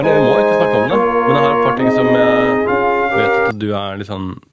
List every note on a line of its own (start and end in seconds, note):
0.00 0.89 G#3
0.00 0.89 D#4
0.00 0.88 C5
0.00 0.89 G#5
0.89 1.76 A#3
0.89 1.77 F4
0.89 1.77 A#4
0.89 1.78 C#5
1.76 2.65 C4
1.76 2.65 D#4
1.76 3.09 G#4
1.76 2.67 D#5
2.65 3.51 C#4
2.65 3.09 F4
2.65 3.51 F5
3.10 3.51 G4
3.10 3.51 A#4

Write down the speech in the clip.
Eller vi må ikke snakke om det, men jeg har et par ting som jeg vet at du er sånn